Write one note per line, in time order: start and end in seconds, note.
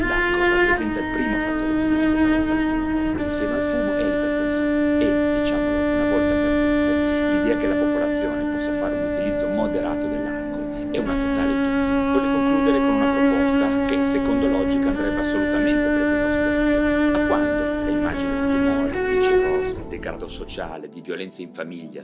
0.00 0.77 F4
0.77 3.14 D#4
3.18 11.05 D4
11.05 14.95 C#4
14.95 18.10 D4
18.13 18.92 C#4
18.93 19.72 F#4